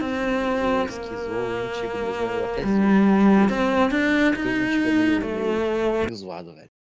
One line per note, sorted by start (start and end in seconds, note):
0.00 0.87 C4
0.88 2.62 A#3
2.63 3.49 G3
3.49 3.90 C4
3.90 4.34 D4
4.35 5.21 D#4
5.21 6.08 A3